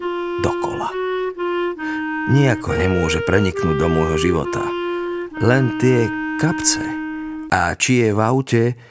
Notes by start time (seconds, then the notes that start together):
0.00 F4
0.88 F#4
1.35 F4
1.75 D#4
2.66 A#4
3.52 G4
4.41 F4
5.30 D#4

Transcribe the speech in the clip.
Dokola. Nijako nemôže preniknúť do môjho života. Len tie kapce. A či je v aute